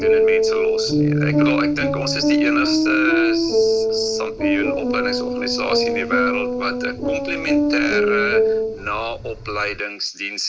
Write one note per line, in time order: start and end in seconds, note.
0.00 0.88 A3
0.89 1.32 D3
1.32 1.76 D4
1.80 2.21 C#4
2.21 2.63 D4
2.63 3.07 D#4
3.07 3.49 E4
3.49 4.37 A3
4.39 4.61 D4
4.64 4.82 C#4
4.82 5.69 B3
5.69 6.10 A#3
6.10 6.97 B3
7.02 7.46 C#4
7.47 7.89 D4
7.89 8.31 G#3
8.31 8.74 A3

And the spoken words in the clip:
doen en mense los nie. Ek bedoel ek dink ons is die enigste sampioen opleidingsorganisasie in die wêreld wat 'n komplementêre na opleidingsdiens